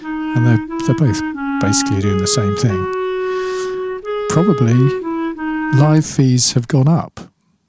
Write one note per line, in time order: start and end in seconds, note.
0.00 0.67 D#4
0.67 1.00 E4
1.02 1.33 D#4
1.33 2.00 C#4
2.00 2.66 G#4
2.66 4.00 F#4
4.02 4.68 G#4
4.68 5.01 F#4
5.01 5.34 E4
5.34 6.01 D#4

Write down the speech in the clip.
and they're they're both basically doing the same thing. Probably live fees have gone up,